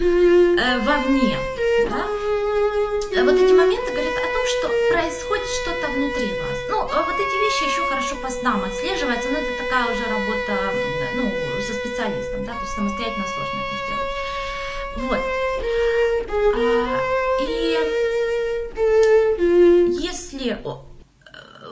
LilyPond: \new Staff \with { instrumentName = "viola" } { \time 4/4 \tempo 4 = 96 f'4 c''4. ais'8 gis'4~ | gis'4 fis'4 b'4. ais'8 | b'2. cis''4~ | cis''4 b'2.~ |
b'1 | cis''1 | c''4 ais'4 gis'8 ais'8 c''4 | ais'2 a'4 f'4 | }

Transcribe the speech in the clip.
Э, вовне, да, Э, вот эти моменты говорят о том, что происходит что-то внутри вас. Ну, э, вот эти вещи еще хорошо по снам отслеживаются, но это такая уже работа, ну, со специалистом, да, то есть самостоятельно сложно это сделать. Вот. А, и если э,